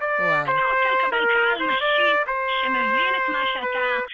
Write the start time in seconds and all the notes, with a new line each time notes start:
0.00 D5
0.46 C5
1.11 A#4
1.58 C5
1.80 D5
2.26 C5
3.61 B4